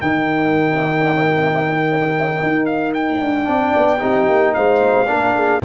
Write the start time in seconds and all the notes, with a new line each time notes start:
0.00 D#3 D#4 A#4 G5
2.42 D#4
2.65 F5
2.93 G5
3.20 D4
3.44 C4 D4 D5
3.76 B3
3.99 C4 D#4 G4
4.28 A#3
4.54 G#3 C5 F5
5.07 A#3 D4 A#4
5.36 G#4